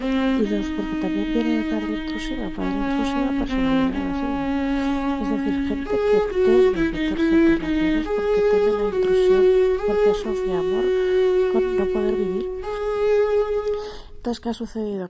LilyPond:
\new Staff \with { instrumentName = "viola" } { \time 4/4 \tempo 4 = 138 c'4 dis'2.~ | dis'2 cis'2 | c'4 cis'2.~ | cis'4. gis'4 fis'4 e'8 |
dis'8 e'4 dis'4 gis'4.~ | gis'8 fis'2 gis'4 fis'8~ | fis'1~ | fis'4 gis'2. | }